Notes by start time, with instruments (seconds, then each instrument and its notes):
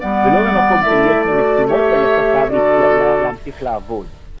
0.00 bassoon G3, clarinet B3, oboe D5, flute F#5
0.82 bassoon A3, clarinet E4, flute E5
1.25 clarinet F#4, flute D5
1.67 clarinet G4, oboe C#5, flute E5
2.48 bassoon D3, clarinet F#4, flute D5
2.55 oboe A4